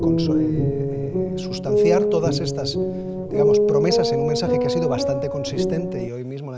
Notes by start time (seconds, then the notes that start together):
0.00 E3
0.24 D#3
0.57 C#3
1.12 F#3
1.66 G#3
2.25 C#3
2.73 F#3
3.32 G#3
3.88 A#3
4.45 B3
4.96 C#4
5.56 F#3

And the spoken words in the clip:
eh, sustanciar todas estas digamos, promesas en un mensaje que ha sido bastante consistente y hoy mismo en la